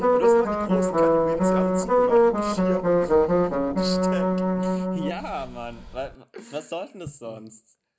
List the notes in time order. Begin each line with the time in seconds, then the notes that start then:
0.00 B3
0.20 A#3
0.44 G#3
0.68 F#3
0.91 E3
1.38 F#3
1.87 B3
2.09 A#3
2.32 G#3
2.56 F#3
2.83 F3
3.08 D#3
3.27 F3
3.49 C#3
3.74 F#3